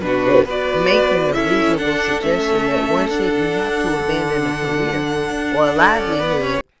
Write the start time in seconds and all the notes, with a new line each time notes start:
0.00 B2 D4 F#4 B4
0.44 B3 F#4 B4 D5
1.32 C#4 E4 A4 E5
1.77 D4 F#5
2.21 A3 C#4 E5
3.09 D4 F#5
3.99 D3
5.29 D4
5.76 A4 D5
5.97 C#4
6.18 B3 B4
6.40 C#4 C#5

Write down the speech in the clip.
that making the reasonable suggestion that one shouldn't have to abandon a career or a livelihood